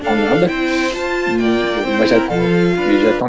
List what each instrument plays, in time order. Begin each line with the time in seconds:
0.00 viola D4, cello D4, violin A4 F5
0.45 cello C4, viola E4, violin C5 G5
0.92 viola F4, cello F4, violin A5
1.38 cello A#3, violin D5 G5
1.83 cello C4, viola E4, violin C5
2.09 violin A#4
2.29 cello F3, viola F4, violin A4 F5
2.76 cello D4, violin B4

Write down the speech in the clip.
en Inde. Euh, moi, j'attends, j'attends